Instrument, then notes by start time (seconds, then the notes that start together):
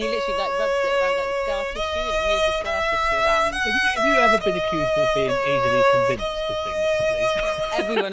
violin
0.00 C#5
1.75 D#5
2.65 E5
3.51 F#5
3.95 E5
4.40 D#5
5.27 C#5
6.18 D#5